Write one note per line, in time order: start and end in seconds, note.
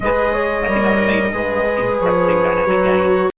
0.00 0.67 G#3
0.00 0.65 G#4
0.00 0.32 B4
0.00 1.98 D#5
0.32 1.32 C#5
0.65 1.32 G3
0.65 1.32 A#4
1.32 1.99 G#3
1.32 2.65 G#4
1.32 3.30 B4
1.99 2.66 F3
1.99 3.30 C#5
2.66 3.30 F#3
2.66 3.30 F#4